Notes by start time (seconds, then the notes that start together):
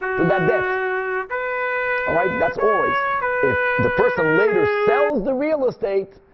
0.01 F#4
1.29 B4
2.58 C#5
3.21 B4
4.16 A#4
4.47 G#4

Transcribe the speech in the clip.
to that debt. Alright, that's always. If the person later sells the real estate,